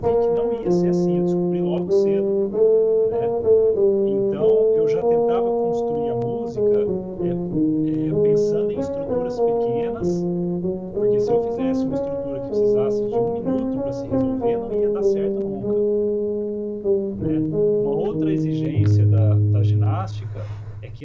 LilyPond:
\new Staff \with { instrumentName = "tuba" } { \time 4/4 \tempo 4 = 96 ais4 f2 g4 | a4 ais8 a8 g4 a4 | ais2~ ais8 gis8 fis8 f8 | dis4 gis4 cis'8 b8 ais4 |
f4 fis8 gis8 ais8 c'8 cis'4 | gis4 ais8 c'8 cis'8 c'8 ais8 gis8 | g4 gis2 g8 dis8 | gis4 dis4 gis,2 | }